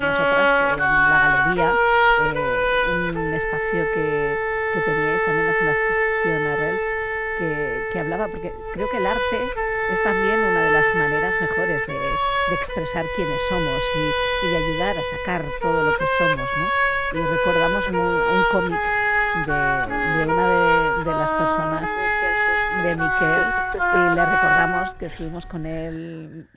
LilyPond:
\new Staff \with { instrumentName = "oboe" } { \time 4/4 \tempo 4 = 77 cis'4 fis'4 ais'4 b'4 | a'1~ | a'2.~ a'16 b'8.~ | b'16 a'2. cis''8.~ |
cis''16 b'2.~ b'8. | ais'8 c''8 cis''4 b'4 ais'4 | gis'4 fis'8 gis'8 ais'4 dis'4 | gis'4. fis'4 f'8 fis'4 | }